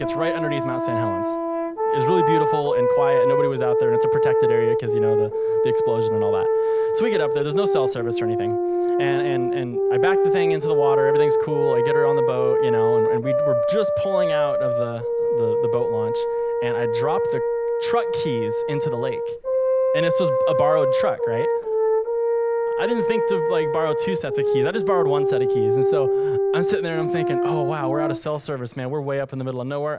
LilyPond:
\new Staff \with { instrumentName = "horn" } { \time 4/4 \tempo 4 = 68 e'2 a'4 b'4 | a'4. gis'8 a'2~ | a'8 g'8 f'2 g'4 | a'4 ais'4 a'4 d''4~ |
d''4 ais'2.~ | ais'2 c''2 | ais'8 a'8 ais'2~ ais'8 gis'8 | g'2~ g'8 f'4 e'8 | }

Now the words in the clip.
It's right underneath Mount St. Helens. It's really beautiful and quiet, and nobody was out there, and it's a protected area because you know the, the explosion and all that. So we get up there. There's no cell service or anything, and and and I back the thing into the water. Everything's cool. I get her on the boat, you know, and, and we were just pulling out of the, the the boat launch, and I drop the truck keys into the lake and this was a borrowed truck, right? I didn't think to like borrow two sets of keys. I just borrowed one set of keys. And so I'm sitting there and I'm thinking, oh wow, we're out of cell service, man. We're way up in the middle of nowhere.